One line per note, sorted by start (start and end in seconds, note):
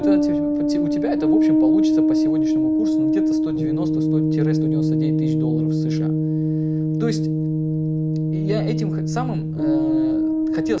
0.00 1.17 D4
1.17 3.56 D#4
3.56 9.56 D#3
9.58 10.78 D#4